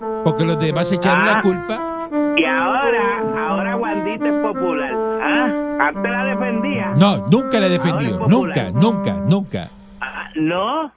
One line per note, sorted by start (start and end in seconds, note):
0.00 0.68 A3
0.68 1.38 F3
1.39 1.73 F4
1.74 2.09 E4
2.10 2.43 D4
2.43 2.77 C4
2.81 3.14 A#3
3.14 3.47 A3
3.47 3.82 G3
3.82 4.17 D#4
4.18 4.53 D4
4.53 4.87 C4
4.88 5.22 A3
5.22 5.91 D4
5.93 7.33 G3
7.35 8.02 C4
8.02 8.72 F#3
8.72 9.42 G3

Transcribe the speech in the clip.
Porque los demás se echaron Ah. la culpa. Y ahora, ahora Wandita es popular. ¿Ah? Antes la defendía. No, nunca la he defendido. Nunca, nunca, nunca. Ah, no.